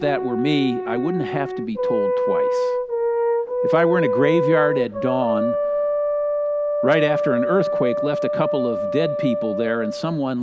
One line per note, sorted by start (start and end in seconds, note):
0.00 1.70 F#4
1.75 2.88 B4
2.88 3.46 A#4
3.47 4.91 B4
4.92 5.19 C#5
5.19 10.38 D5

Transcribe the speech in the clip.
that were me, I wouldn't have to be told twice. If I were in a graveyard at dawn, right after an earthquake left a couple of dead people there, and someone